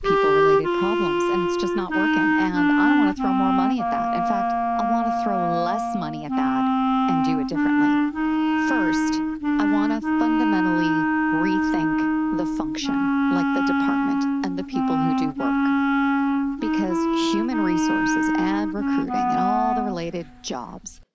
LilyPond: \new Staff \with { instrumentName = "clarinet" } { \time 4/4 \tempo 4 = 96 g'4 f'2 dis'4 | d'4 c'4 ais2~ | ais2 c'2 | d'4 dis'2 d'4 |
dis'1~ | dis'8 cis'2. c'8~ | c'8 cis'2 dis'8 e'4 | dis'2 cis'8 b4. | }